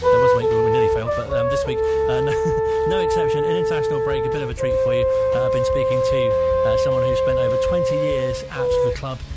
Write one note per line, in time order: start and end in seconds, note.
0.02 0.40 B4
0.40 1.02 A4
1.05 1.26 D5
1.28 1.65 C#5
1.65 4.57 A4
4.57 8.53 C5
8.55 8.96 B4